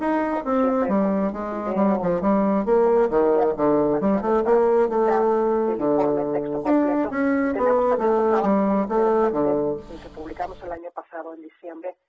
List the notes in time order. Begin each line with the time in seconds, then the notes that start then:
0.00 D#4
0.44 C4
0.88 G3
1.32 G#3
1.75 G3
2.02 F3
2.21 G3
2.65 A#3
3.10 D#3
3.56 D3
4.00 G3
4.21 A3
4.45 A#3
4.89 A3
5.77 D3
6.63 D4
7.10 C#4
7.57 B3
7.97 A3
8.42 G3
8.88 A3
9.32 D3